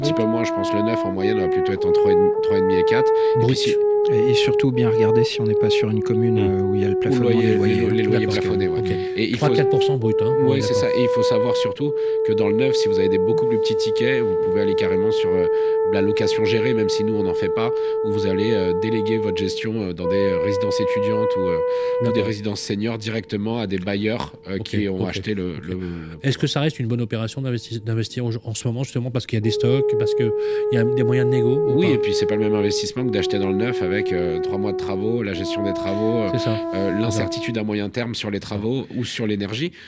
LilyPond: \new Staff \with { instrumentName = "horn" } { \time 4/4 \tempo 4 = 51 e'4 fis'8 gis'8 a'4 gis'4 | a'8 gis'8 fis'2. | g'8 a'8 b'4 a'2~ | a'1~ |
a'4 b'2 a'4~ | a'1~ | a'4 gis'2. | fis'2 e'2 | }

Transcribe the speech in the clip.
petit peu moins, je pense. Le 9 en moyenne, on va plutôt être entre 3,5 3,5 et 4. Et Brut. puis si- Et, et surtout bien regarder si on n'est pas sur une commune Mm. euh, où il y a le plafonnement loyer- des loyers. les, les loyers plafonnés, ouais. Ok. Et il faut, 3-4% brut. Hein, est c'est ça. Et il faut savoir surtout que dans le neuf, si vous avez des beaucoup plus petits tickets, vous pouvez aller carrément sur euh, la location gérée, même si nous on n'en fait pas, où vous allez euh, déléguer votre gestion euh, dans des résidences étudiantes ou, euh, ou des résidences seniors directement à des bailleurs euh, qui ont acheté le. ok. le- le- Est-ce que ça reste une bonne opération d'investi- d'investir en ce moment, justement, parce qu'il y a des stocks, parce qu'il y a des moyens de négo ou Oui, pas? et puis c'est pas le même investissement que d'acheter dans le neuf avec euh, trois mois de travaux, la gestion des travaux, euh, euh, l'incertitude à moyen terme sur les travaux ou sur l'énergie.